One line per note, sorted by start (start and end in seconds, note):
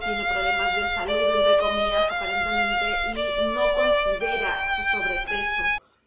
0.00 1.05 F5
1.08 1.60 D5
1.60 2.09 D#5
2.09 3.14 F5
3.15 4.20 D5
4.20 5.25 G5
5.27 5.78 G#5